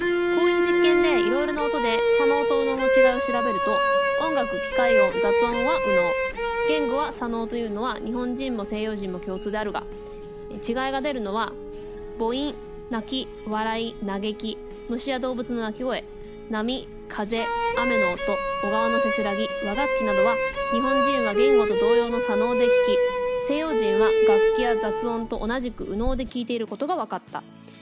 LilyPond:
\new Staff \with { instrumentName = "violin" } { \time 4/4 \tempo 4 = 76 f'2 ais'4. c''8 | cis''2 c''8 ais'8 c''4 | ais'4 gis'2.~ | gis'1~ |
gis'1~ | gis'2 ais'8 c''8 cis''4~ | cis''4 c''4 cis''4 gis'8 ais'8 | b'2 a'2 | }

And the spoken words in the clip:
こういう実験でいろいろな音で左脳と右脳の違いを調べると音楽機械音雑音は右脳。言語は左脳というのは日本人も西洋人も共通であるが違いが出るのは母音泣き笑い嘆き虫や動物の鳴き声波風雨の音小川のせせらぎ和楽器などは日本人は言語と同様の左脳で聞き西洋人は楽器や雑音と同じく右脳で聞いていることが分かった